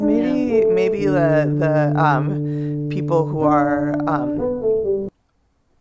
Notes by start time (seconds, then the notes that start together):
0.00 D4
0.50 A3
0.97 D3
3.40 D4
4.38 B3
4.61 A3
4.83 G3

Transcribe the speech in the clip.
Maybe, yeah. maybe the the um, people who are um,